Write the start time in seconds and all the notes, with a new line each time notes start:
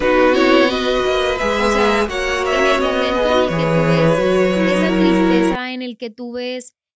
0.00 B3 D#4 F#4 B4
0.34 E4 C#5
0.68 F#4 B4 D#5
1.05 A#3
1.38 G#3 G#4 E5
2.08 A#3 F#4 C#5 F#5
2.45 E5
2.79 B3 D#5
3.14 G#4 B4
3.29 F#4
3.47 E3 G#4 C#5
4.17 F#3 F#4
4.55 E4
4.72 D#4
4.86 E4 A#4